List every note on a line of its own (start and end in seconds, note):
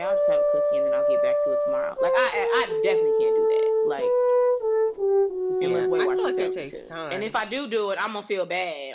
0.00 1.97 D5
1.97 2.30 C5
2.33 2.66 A#4
2.67 3.98 A4
3.98 4.60 B4
4.60 4.93 A4
4.97 5.29 G4
5.29 6.61 F#4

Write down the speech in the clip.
I'll just have a cookie and then I'll get back to it tomorrow. Like I I definitely can't do that. Like unless Yeah, Weight Watchers like tells me takes to. time. And if I do do it, I'm gonna feel bad.